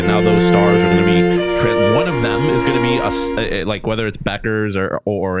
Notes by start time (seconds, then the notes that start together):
0.00 F3 F4 A4 F5
1.37 A#3 A#4 D5
2.08 C#4 F4 A#4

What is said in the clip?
And now those stars are going to be trend. One of them is going to be a, uh, like whether it's Bueckers or or